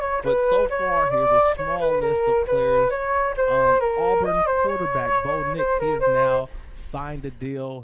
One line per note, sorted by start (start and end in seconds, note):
0.00 0.22 C#5
0.24 0.68 B4
0.69 1.10 C#5
1.10 1.54 D5
1.57 1.79 C#5
1.80 2.01 B4
2.01 2.45 A#4
2.47 2.90 B4
2.90 3.34 C#5
3.37 3.80 C5
3.80 4.24 A#4
4.24 4.46 D#5
4.46 4.67 C5
4.67 5.56 C#5
5.57 5.79 C5
5.79 6.00 A#4
6.00 6.44 C5